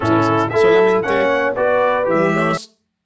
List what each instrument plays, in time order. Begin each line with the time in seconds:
0.00 tuba A2, trombone C#4, horn E4, trumpet A4
0.49 tuba A3, trombone E4, horn A4, trumpet E5
1.02 tuba A#3, trombone C#4, horn C#5, trumpet F#5
1.54 tuba B3, trombone F#4, horn B4, trumpet D5
2.04 tuba E3, trombone G4, trumpet E5
2.33 horn C#5